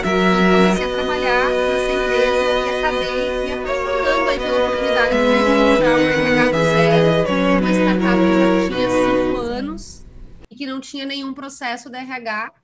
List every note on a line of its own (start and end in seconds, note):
0.00 0.76 F#3
0.00 5.06 F#4
0.00 0.77 A#4
0.00 0.74 E5
0.74 3.67 B3
0.74 3.67 B4
0.74 3.63 D#5
3.65 4.36 A#3
3.65 4.37 C#5
3.65 4.39 C#5
4.36 4.73 B3
4.36 7.98 B4
4.36 5.11 D#5
4.74 5.10 A#3
5.09 5.79 G#3
5.09 5.45 B3
5.09 5.83 E5
5.45 5.79 C#4
5.79 6.51 D#3
5.79 6.15 D#4
5.79 6.52 F#5
6.20 6.53 B3
6.52 7.24 E3
6.52 7.25 G#4
6.52 6.89 E5
6.89 7.25 D#5
7.25 8.69 F#3
7.25 7.61 C#4
7.25 7.61 C#5
7.61 7.98 D#4
7.61 7.98 B4
7.98 8.70 E4
7.98 8.70 A#4
7.98 8.71 C#5
8.69 9.41 B2
8.69 9.45 D#4
8.69 9.42 F#4
8.69 9.43 B4